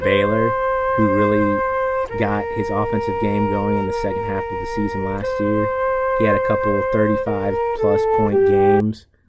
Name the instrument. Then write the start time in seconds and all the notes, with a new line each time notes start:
flute
0.00 C5
2.09 A#4
5.21 C5
7.26 A#4
7.77 A4
8.30 G4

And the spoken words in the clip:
Baylor who really got his offensive game going in the second half of the season last year. He had a couple 35 plus point games,